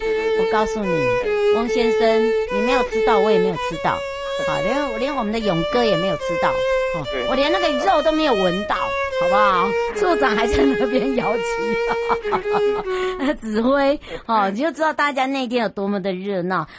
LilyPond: \new Staff \with { instrumentName = "violin" } { \time 4/4 \tempo 4 = 145 a'2 b'4 gis'4 | a'2 b'4 a'4~ | a'8 b'8 cis''2.~ | cis''4 d''2 c''4~ |
c''4 d''2 dis''4~ | dis''4 cis''4 c''4 ais'4 | gis'2. ais'4~ | ais'4. gis'16 fis'16 gis'4 fis'4 | }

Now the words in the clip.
对对对，我告诉你，汪先生，你没有吃到，我也没有吃到，好，连我连我们的勇哥也没有吃到，哈，我连那个肉都没有闻到。好不好？处长还在那边摇旗，指挥，哦，你就知道大家那天有多么的热闹。